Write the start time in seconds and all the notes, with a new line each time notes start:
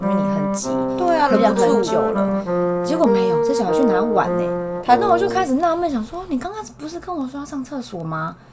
0.00 G3
0.61 C3
1.24 C4
1.54 A#3
1.85 A3
2.12 G3
2.45 F3
3.03 A#3
3.66 D#3
4.23 F3
4.86 A#2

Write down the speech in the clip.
因为你很急。对啊，忍很久了。结果没有，这小孩去拿碗呢。他那我就开始纳闷，想说你刚刚不是跟我说要上厕所吗？